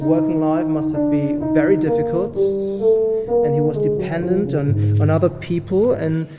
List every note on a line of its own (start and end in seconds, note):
0.00 0.93 D#4
0.93 1.40 D4
1.40 1.86 D#4
1.86 2.33 A#3
2.34 2.79 G3
2.79 3.26 A3
3.27 3.74 A#3
3.74 3.97 G#3
3.97 4.21 F#3
4.21 4.44 F3
4.44 4.67 C#3
4.67 5.14 G#2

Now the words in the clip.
working life must have been very difficult and he was dependent on, on other people and